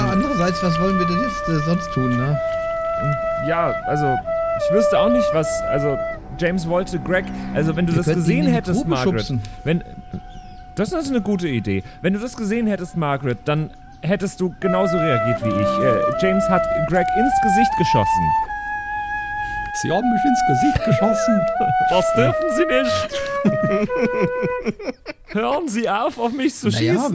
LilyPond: \new Staff \with { instrumentName = "flute" } { \time 4/4 \tempo 4 = 78 d''2. e''4~ | e''4 fis''8 e''8 d''4 e''4 | fis''1~ | fis''1~ |
fis''2. e''4 | d''4 e''4 fis''8 g''8 a''4 | gis''2 fis''4 e''4 | fis''8 e''8 dis''4 cis''8 dis''8 b'4 | }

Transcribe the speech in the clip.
andererseits, was wollen wir denn jetzt äh, sonst tun, ne? Ja, also ich wüsste auch nicht, was. Also James wollte Greg. Also wenn du Wir das gesehen hättest, Margaret. schubsen. Wenn das ist eine gute Idee. Wenn du das gesehen hättest, Margaret, dann hättest du genauso reagiert wie ich. Äh, James hat Greg ins Gesicht geschossen. Sie haben mich ins Gesicht geschossen. Das dürfen Sie nicht. Hören Sie auf, auf mich zu Naja, schießen.